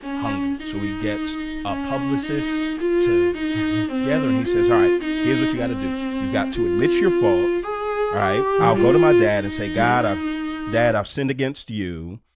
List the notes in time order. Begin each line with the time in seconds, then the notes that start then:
0.03 C#4
0.59 D#4
1.67 C#4
2.22 D#4
2.80 F4
3.34 D#4
3.88 C4
4.44 F4
5.01 D#4
5.55 C4
6.55 F4
7.63 G#4
8.19 G4
8.76 F4
9.27 D#4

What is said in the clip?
hunger? So he gets a publicist to together, and he says, "All right, here's what you got to do. You've got to admit your fault. All right, I'll mm-hmm. go to my dad and say, God, mm-hmm. I've Dad, I've sinned against you.